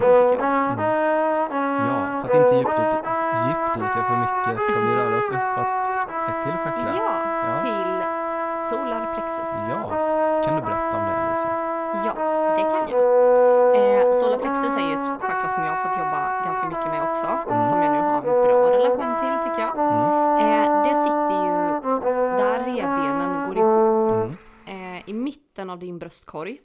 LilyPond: \new Staff \with { instrumentName = "trombone" } { \time 4/4 \tempo 4 = 79 b8 cis'8 dis'4 cis'4 b8 dis'8 | e'4 fis'4 gis'4 fis'4 | e'1~ | e'4 dis'4 e'2 |
dis'4 b2 cis'4 | fis'2 e'4 d'4 | b4 e'4 d'2~ | d'8. c'16 b4 cis'4 a4 | }